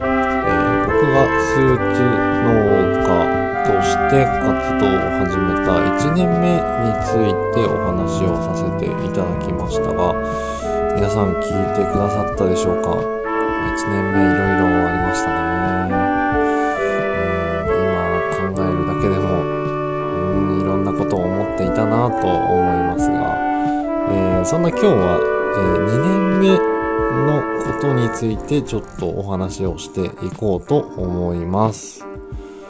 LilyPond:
<<
  \new Staff \with { instrumentName = "flute" } { \time 4/4 \tempo 4 = 68 e''8 d''8 c''4 d''4 e''4 | f''4 e''4 d''4 e''4 | c''4 b'2 cis''4 | e''4. d''8 cis''2 |
fis''2 g''8 fis''8 e''4~ | e''4 d''2. | e''4 g''4 fis''4 e''4 | d''2 cis''2 | }
  \new Staff \with { instrumentName = "trumpet" } { \time 4/4 g'4 a'4 g'2~ | g'2~ g'8 f'8 e'4~ | e'1~ | e'2. a'4~ |
a'2 d''2 | cis''4 a'2.~ | a'1 | b'2 a'2 | }
  \new Staff \with { instrumentName = "clarinet" } { \time 4/4 c'8 d'8 e'4 d'4 c'4 | b4 c'4 d'4 b4~ | b8 a4. gis4 a4 | b8 a8 b4 a4 e'4 |
d'4 e'4 d'4 b'4 | a'8 g'8 fis'2. | e'8 d'8 e'8 cis'8 d'4 e'4 | fis'4 e'2. | }
  \new Staff \with { instrumentName = "tuba" } { \time 4/4 c'8 b8 a4 b4 a4 | g4 c'4 g4 gis4 | a4 e2 a4 | gis2 a2 |
d'4 cis'4 b8 a8 g4 | a4 d2 d'4 | cis'8 b8 cis'8 a8 d'4. cis'8 | b8 a8 gis4 a2 | }
>>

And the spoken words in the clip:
えー、僕がスーツ農家として活動を始めた1年目についてお話をさせていただきましたが 皆さん聞いてくださったでしょうか、ま、1年目いろいろありましたね。うん今考えるだけでもうんいろんなことを思っていたなと思いますが、えー、そんな今日は、えー、2年目 のことについてちょっとお話をしていこうと思います。